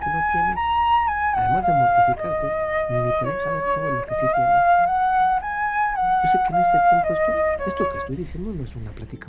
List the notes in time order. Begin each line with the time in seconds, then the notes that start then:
0.00 G#5
0.55 A#5
1.07 G#5
1.34 F#5
1.61 F5
2.16 D#5
3.24 C#5
4.08 D#5
4.33 F5
4.86 F#5
5.42 G#5
5.95 F#5
6.51 F5
7.03 D#5
7.58 C#5